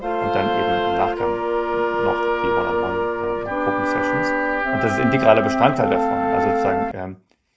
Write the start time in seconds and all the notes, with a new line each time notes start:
0.00 A3 F4 C5 F5
1.16 A#3 A#4 D5
3.45 B3 D4 G4
4.62 C4 E5
5.77 A3 A4 F5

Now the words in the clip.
und dann eben im Nachgang noch die One-on-One ähm, und Gruppensessions. Und das ist integraler Bestandteil davon. Also sozusagen, ähm,